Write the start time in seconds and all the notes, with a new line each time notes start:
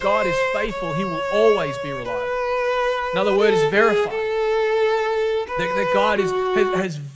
0.00 C5
0.69 C#5
2.04 B4
3.38 A4
3.75 G#4
4.09 A4
5.47 B4
6.15 F#4